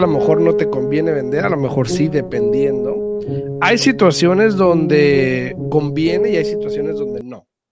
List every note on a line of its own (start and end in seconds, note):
0.00 1.39 G#3
1.39 1.86 C#3
1.88 2.31 F#3
2.31 3.24 G#3
3.27 4.63 C#3
4.63 5.09 F3
5.12 5.57 F#3
5.57 6.03 C#3
6.05 7.21 G#3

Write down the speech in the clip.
lo mejor no te conviene vender, a lo mejor sí, dependiendo. Hay situaciones donde conviene y hay situaciones donde no.